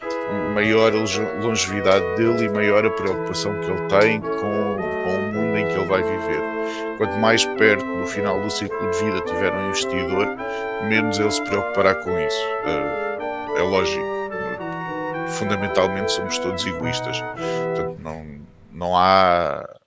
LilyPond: <<
  \new Staff \with { instrumentName = "trumpet" } { \time 4/4 \tempo 4 = 107 e''2. dis''4 | e''8 dis''8 cis''8 b'2 cis''8~ | cis''8 dis''4 e''4 c''4.~ | c''8 g''4 e''2 c''8~ |
c''8 d''4 e''8 f''8 g''4 f''8~ | f''4. e''4 f''4 g''8 | b''8 ais''4 a''8 ais''4 g''4~ | g''4 fis''8 e''8 fis''4 e''4 | }
  \new Staff \with { instrumentName = "horn" } { \time 4/4 b'4 cis''2 b'4~ | b'4 a'4 gis'4. e'8~ | e'8 fis'4 gis'4 e'4.~ | e'8 g'4. a'8 b'4 a'8~ |
a'4 g'4. a'4.~ | a'8 d''4 cis''4 d''4.~ | d''2~ d''8 b'4.~ | b'2~ b'8 a'8 g'4 | }
  \new Staff \with { instrumentName = "trombone" } { \time 4/4 gis'2 fis'2 | e'2. d'8 cis'8 | b8 a4 b4 a4.~ | a8 d'4 c'4 b4 e'8~ |
e'8 d'4 c'8 d'8 e'4 d'8 | e'8 f'8 g'8 a'2 d'8~ | d'8 g'4 a'8 fis'4. e'16 dis'16 | e'2 dis'4 b4 | }
  \new Staff \with { instrumentName = "tuba" } { \time 4/4 e'8 dis'8 cis'8 b8 ais4 b8 a8 | gis4 a8 e2 a8 | gis8 fis4 e4 a4.~ | a8 b4 c'4 gis4 a8~ |
a8 b4 c'4 cis'4 d'8~ | d'8 ais4 a4 d'8 gis8 ais8 | a8 g4 fis8 e8 dis8 e8 fis8 | g8 a8 b4 b,4 e4 | }
>>